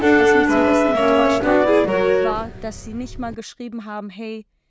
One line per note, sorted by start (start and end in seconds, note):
0.00 0.94 D4
0.00 0.48 D4
0.00 0.47 A4
0.00 0.47 F#5
0.47 0.94 G#3
0.47 0.94 B4
0.47 1.42 E5
0.94 1.40 A#3
0.94 1.40 C#4
0.94 1.42 C#5
1.40 1.84 B3
1.40 1.63 D4
1.40 1.66 F#4
1.40 1.88 D5
1.63 1.86 E4
1.63 1.87 G#4
1.84 2.31 F#3
1.84 2.34 F#4
1.84 2.34 A#4
1.84 2.34 C#5